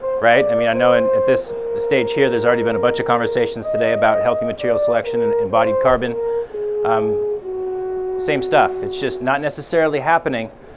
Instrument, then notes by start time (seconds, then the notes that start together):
horn
0.00 C5
0.27 D5
0.72 C5
1.46 A#4
3.62 D#5
4.58 D5
5.04 A#4
5.50 C5
6.00 A#4
6.50 G#4
7.42 F#4